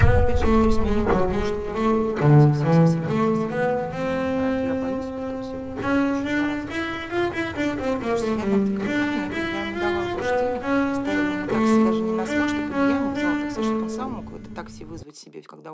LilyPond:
\new Staff \with { instrumentName = "double bass" } { \time 4/4 \tempo 4 = 137 b4 a4 gis8 fis8 gis4 | a4 d4 e4 a4 | b4 c'2.~ | c'4~ c'16 cis'4 d'4 e'8.~ |
e'16 f'8 e'8 d'8 c'8 ais8 a8 g8.~ | g16 d'4 e'4 f'4 b8.~ | b16 cis'4 d'4 a4.~ a16 | d'4 cis'4 d'4 a4 | }